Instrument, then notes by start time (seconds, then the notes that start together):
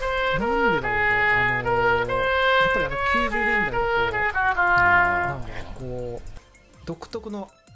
oboe
0.00 C5
0.40 A#4
0.82 G#4
1.63 A#4
2.08 C5
2.89 C#5
3.30 G#4
3.72 A#4
4.12 G#4
4.34 F#4
4.55 F4